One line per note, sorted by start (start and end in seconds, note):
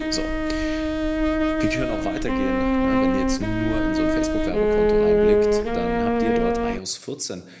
0.00 2.25 D#4
2.26 3.39 C4
3.41 4.52 D#4
4.52 5.65 G#3
5.65 6.78 A#3